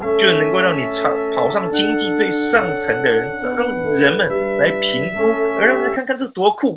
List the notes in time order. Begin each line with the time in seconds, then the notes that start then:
0.00 A3 C#4 A4 E5
1.70 D4 F#5
2.57 C#4
3.41 B3 B4
3.83 A3
4.29 G3 E5
5.13 A3 C#4 A4
5.56 G4